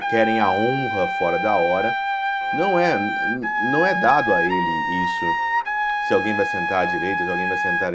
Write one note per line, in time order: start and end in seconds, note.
0.00 3.40 G5
3.41 4.49 G#5
4.49 5.62 A#5
5.64 7.91 G#5